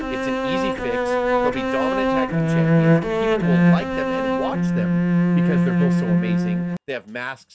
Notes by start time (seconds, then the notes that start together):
0.00 C4
0.78 B3
1.53 C4
2.31 E3
3.02 A3
3.41 F3
3.79 C4
4.53 F3